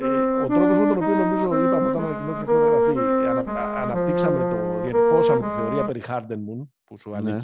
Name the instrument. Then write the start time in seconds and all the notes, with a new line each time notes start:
bassoon
0.00 C4
0.48 D4
0.99 D#4
1.49 C4
1.96 G#3
2.46 A#3
2.94 C4
3.46 G#3
3.93 F3
4.91 A#3
5.40 G#3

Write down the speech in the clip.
ο τρόπος με τον οποίο νομίζω, είπαμε όταν ανακοινώθηκε αυτή η μεταγραφή, ανα, αναπτύξαμε το, διατυπώσαμε τη θεωρία περί Harden Moon, που σου ανήκει ναι.